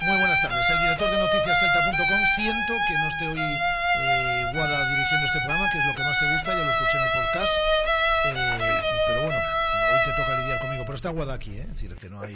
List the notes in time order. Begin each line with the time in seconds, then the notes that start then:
0.00 G5
0.50 F5
0.98 D#5
1.45 F5
1.92 G5
2.39 G#5
3.36 F5
4.53 F#5
5.48 G#5
5.96 F#5
6.44 E5
7.39 D#5
7.86 E5
8.35 F#5
8.59 E5
8.82 D#5
9.29 E5